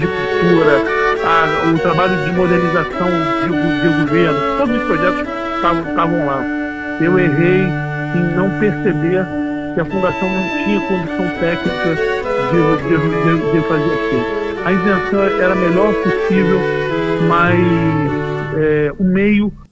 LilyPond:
<<
  \new Staff \with { instrumentName = "oboe" } { \time 4/4 \tempo 4 = 103 cis''4. d''8 e''4 fis''4 | d''4 e''4 fis''4 e''4 | d''4 e''4 fis''2~ | fis''1~ |
fis''4 a''2 fis''4~ | fis''4 e''8 d''8 cis''8 d''8 cis''4~ | cis''4 d''4 e''8 d''8 cis''4 | b'2 a'2 | }
  \new Staff \with { instrumentName = "violin" } { \time 4/4 a'2 cis''8 b'8 cis''4 | b'4 a'2.~ | a'1~ | a'1~ |
a'1 | d''8 cis''8 b'8 a'8 gis'4 a'4~ | a'2 b'4. a'8~ | a'4 gis'4 e'4 fis'4 | }
  \new Staff \with { instrumentName = "cello" } { \time 4/4 fis'4 e'8 fis'8 g'4 fis'4~ | fis'4 e'4 d'4 cis'4 | d'4 e'4 d'2~ | d'1~ |
d'4 e'2 d'8 e'8 | fis'4 b4 e'2~ | e'4 fis'4 e'4. fis'16 g'16 | fis'4 e'8 d'8 cis'4 d'4 | }
  \new Staff \with { instrumentName = "tuba" } { \time 4/4 fis8 gis8 a2 ais4 | b4 cis'4 d'4 a4 | b4 cis'4 d'2 | d1 |
d'4 cis'4 d'8 cis'8 d'8 cis'8 | b8 a8 gis8 fis8 e4 a4~ | a8 gis8 fis4 gis4 a4 | d4 e4 a,4 d4 | }
>>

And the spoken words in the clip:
de cultura, a, o trabalho de modernização de, de governo, todos os projetos estavam lá. Eu errei em não perceber que a fundação não tinha condição técnica de, de, de fazer aquilo. A intenção era a melhor possível, mas é, o meio